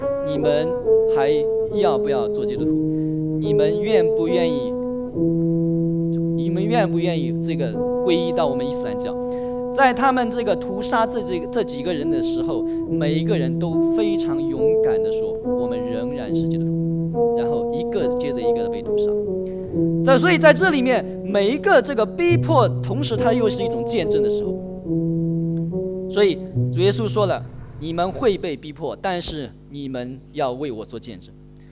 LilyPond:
\new Staff \with { instrumentName = "tuba" } { \time 4/4 \tempo 4 = 70 cis'8 b8 a4 gis4 dis4 | gis8 a8 b4 e2~ | e4 b2.~ | b2 e'4 e4 |
e'4 a4 b4 e4 | ais4 b8 ais8 gis8 fis8 e4 | fis2 b,4 b8 ais8 | gis8 fis8 e4 fis4 b,4 | }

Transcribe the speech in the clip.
你们还？要不要做基督徒？你们愿不愿意？你们愿不愿意这个皈依到我们伊斯兰教。在他们这个屠杀这这这几个人的时候，每一个人都非常勇敢的说：“我们仍然是基督徒。”然后一个接着一个的被屠杀。在所以在这里面，每一个这个逼迫，同时它又是一种见证的时候。所以主耶稣说了：“你们会被逼迫，但是你们要为我做见证。”